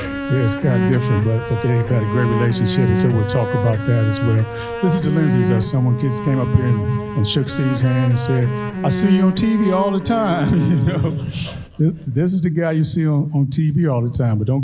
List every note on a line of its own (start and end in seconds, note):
0.00 0.62 C#4
0.62 0.93 F#3
0.94 1.22 G#3
1.22 1.84 A#3
1.89 2.49 G#3
2.49 3.11 F#3
3.11 3.73 B3
3.76 4.38 C#4
4.39 5.01 A#3
5.02 5.62 F#3
5.62 7.47 G#3
7.47 7.79 C#4
7.83 8.11 C4
8.11 8.42 A#3
8.44 8.73 G#3
8.73 9.36 F#3
9.38 9.99 G#3
9.99 11.24 C#3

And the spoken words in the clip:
Yeah, it's kind of different, but but they've had a great relationship, and so we'll talk about that as well. This is the Lindsays. Uh, someone kids came up here and, and shook Steve's hand and said, "I see you on TV all the time." you know, this, this is the guy you see on, on TV all the time, but don't